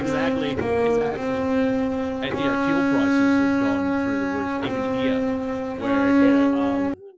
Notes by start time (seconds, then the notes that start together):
0.00 C4
0.60 A#3
1.16 C4
2.32 C#4
4.65 C4
5.80 C#4